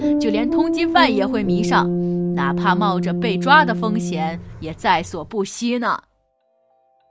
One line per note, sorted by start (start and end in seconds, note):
0.00 0.48 D4
0.48 0.95 E4
0.95 1.42 C4
1.45 4.31 F3